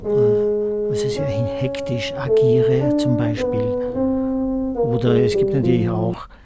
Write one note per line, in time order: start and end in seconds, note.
0.03 1.14 G#3
1.14 2.26 C#4
2.26 2.80 A3
2.80 3.36 D4
3.37 3.93 B3
3.94 4.75 C4
4.75 5.03 A#3
5.04 5.32 G#3
5.33 5.61 G3
5.62 6.14 F3